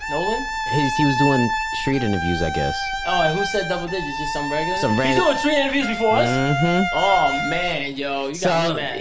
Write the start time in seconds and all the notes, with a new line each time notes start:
0.00 A5
1.93 G5
3.87 A5
5.80 F5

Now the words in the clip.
Nolan? His, he was doing street interviews, I guess. Oh, and who said double digits? Just some regular. Some He's doing three interviews before us. Mm-hmm. Oh man, yo, you got So me mad.